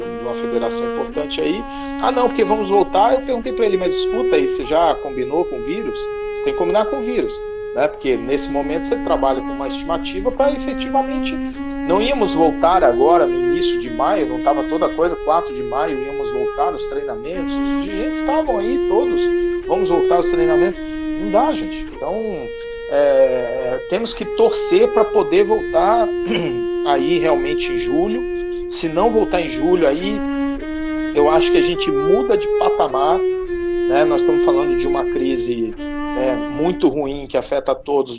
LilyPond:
\new Staff \with { instrumentName = "viola" } { \time 4/4 \tempo 4 = 52 ais4 cis'2 fis'4 | gis'2. cis'4~ | cis'4 c'4 cis'4 f'4 | dis'4 gis'2 cis'8 dis'8 |
f'4 fis'8 f'8 dis'4 ais'4~ | ais'4 gis'4 f'2~ | f'4 dis'4 cis'8 dis'8 f'8 g'8 | gis'8 fis'8 f'2 d'4 | }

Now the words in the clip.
uma federação importante aí. Ah, não, porque vamos voltar. Eu perguntei para ele, mas escuta aí, você já combinou com o vírus? Você tem que combinar com o vírus né? Porque nesse momento você trabalha com uma estimativa para efetivamente não íamos voltar agora no início de maio, não estava toda coisa, 4 de maio íamos voltar os treinamentos, os dirigentes estavam aí todos, vamos voltar os treinamentos. Não dá, gente. Então, é, temos que torcer para poder voltar aí realmente em julho. Se não voltar em julho, aí eu acho que a gente muda de patamar. Né? Nós estamos falando de uma crise é, muito ruim que afeta a todos,